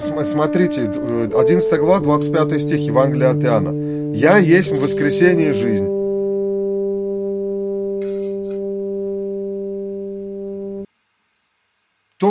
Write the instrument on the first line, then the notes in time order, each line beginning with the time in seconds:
tuba
0.00 D4
1.29 A3
1.98 D3
4.64 G3